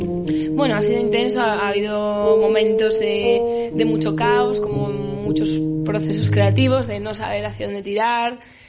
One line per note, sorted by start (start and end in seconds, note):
0.00 0.24 F3
0.24 0.73 D#3
0.73 2.21 G#3
2.22 3.21 A3
3.22 3.71 A#3
3.71 4.20 D#3
4.21 4.71 G#3
4.71 5.20 C#3
5.25 6.20 D#3
6.20 6.70 G#2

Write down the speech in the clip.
Bueno, ha sido intenso, ha, ha habido momentos de, de mucho caos, como muchos procesos creativos, de no saber hacia dónde tirar,